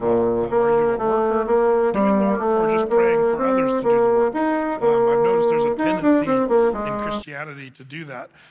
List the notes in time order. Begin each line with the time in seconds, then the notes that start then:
0.00 A#2
0.50 A#3
0.98 A3
1.46 A#3
1.93 G3
2.38 A3
2.89 A#3
3.37 C4
3.83 A#3
4.33 D#4
4.80 A#3
5.77 D#4
6.01 D4
6.25 C4
6.48 A#3
6.72 G#3